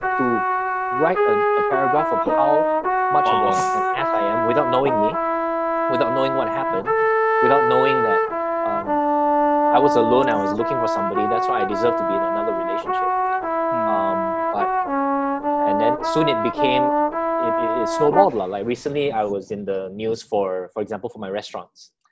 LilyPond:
\new Staff \with { instrumentName = "trombone" } { \time 4/4 \tempo 4 = 105 fis'2 gis'4 fis'8 e'8 | dis'4 fis'2 e'4~ | e'8 dis'8 e'2. | a'2~ a'8 e'4 d'8~ |
d'2~ d'8 e'4 fis'8~ | fis'8 e'2 fis'4 e'8~ | e'4. fis'8 cis'4 d'4 | e'4 d'4 e'4.~ e'16 d'16 | }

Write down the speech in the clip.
to write a, a paragraph of how much Wow. of a, an ass I am without knowing me, without knowing what happened, without knowing that um, I was alone. I was looking for somebody. That's why I deserve to be in another relationship. Mm. Um, but and then soon it became it, it, it snowballed. lah. Like recently, I was in the news for, for example, for my restaurants.